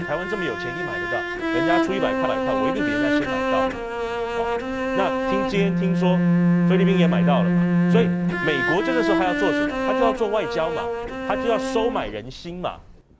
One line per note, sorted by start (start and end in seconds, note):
0.00 1.38 F4
1.39 1.85 E4
1.86 2.77 C4
2.77 3.23 D4
3.24 3.70 C4
3.71 4.59 A#3
4.59 5.52 C4
5.53 8.30 F3
8.31 8.77 F4
8.77 9.23 E4
9.24 9.69 D4
9.69 10.15 C4
10.15 11.08 A#3
11.09 12.01 C4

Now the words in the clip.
台湾这么有钱，一定买得到。人家出一百块、百块，我一定比人家先买到嘛。好，那听今天听说菲律宾也买到了嘛，所以美国这个时候还要做什么？他就要做外交嘛，他就要收买人心嘛，